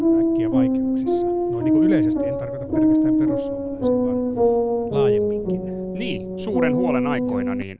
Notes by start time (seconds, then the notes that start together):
0.00 E4
0.52 C4
1.06 F4
1.60 D#4
2.15 C#4
2.72 D#4
3.26 C#4
3.81 B3
4.36 A#3
4.90 G#3
5.45 F#3
6.53 B3